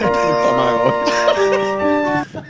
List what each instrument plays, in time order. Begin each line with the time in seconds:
0.00 tuba A#3, trombone F4, horn D5, trumpet A#5
1.35 tuba G3, trombone G4
1.78 tuba D4, trumpet A5
2.03 trombone F#4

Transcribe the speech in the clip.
Un Tamagotchi.